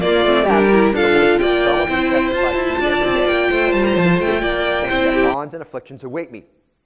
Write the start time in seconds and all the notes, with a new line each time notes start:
0.00 A#3 F4 D5
0.24 A3 C4
0.44 G3 D4 G4 A#4
0.72 E4
0.92 D4 F4 A4 F5
1.38 A#3 D5 G5
1.88 C4 E4 C5
2.31 F4 A5
2.54 E4
2.78 D4 D5
3.03 C4
3.25 A#3 G5
3.49 A3 C5
3.72 G3 A5
3.84 A#5
3.95 F3 A5
4.19 A3 G5
4.41 A#3 D5
4.88 C4 E4 C5
5.13 G4